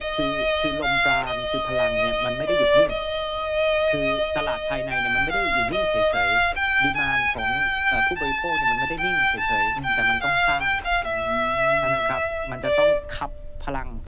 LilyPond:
\new Staff \with { instrumentName = "violin" } { \time 4/4 \tempo 4 = 147 dis''2 f''4 dis''4~ | dis''2 d''4 dis''4~ | dis''1 | g''4 f''4 dis''4 f''4 |
g''4 gis''4 g''2 | a''2 g''4 a''4 | g''4 f''4 g''8 f''8 e''4~ | e''2. d''4 | }